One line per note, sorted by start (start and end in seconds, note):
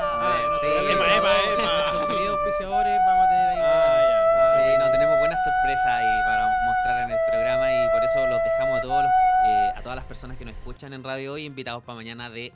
0.00 2.65 D5
2.68 3.54 F#5
3.54 5.31 E5
5.31 7.07 F#5
7.09 8.85 E5
8.86 9.75 F#5